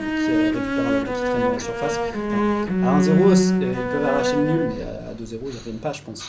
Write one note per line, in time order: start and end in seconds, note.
0.00 0.54 D#4
0.54 1.06 C#4
1.06 1.60 B3
1.60 2.13 A#3
2.13 2.67 G#3
2.68 3.73 F#3
3.73 4.80 B3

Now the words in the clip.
qui récupère un ballon qui traîne dans la surface. Enfin, à 1-0, c- euh, ils peuvent arracher le nul, mais à à 2-0, ils reviennent pas, je pense.